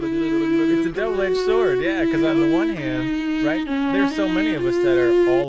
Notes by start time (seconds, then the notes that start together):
0.00 E4
0.95 F#4
1.84 E4
2.78 D#4
3.66 C#4
4.10 D#4
4.58 F4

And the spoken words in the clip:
It's a double edged sword, yeah. Because You on the one hand, right, there's so many of us that are all